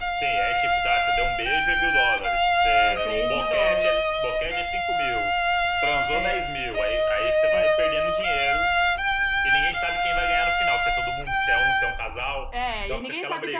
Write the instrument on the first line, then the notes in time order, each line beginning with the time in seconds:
violin
0.00 F5
1.44 G5
2.23 F5
2.96 D#5
4.50 F5
6.74 D#5
8.23 F5
8.97 G5
9.73 F5
11.26 G5